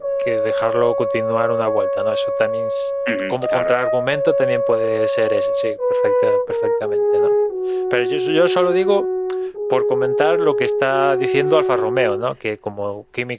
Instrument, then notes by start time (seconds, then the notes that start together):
horn
0.00 C#5
3.40 D#5
4.09 C#5
5.78 B4
6.48 A#4
6.81 G#4
7.49 F#4
9.54 G#4
10.89 F#4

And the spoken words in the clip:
que dejarlo continuar una vuelta, ¿no? Eso también, mm, como claro. contraargumento, también puede ser ese, sí, perfecta, perfectamente, ¿no? Pero yo, yo solo digo por comentar lo que está diciendo Alfa Romeo, ¿no? Que como Kimi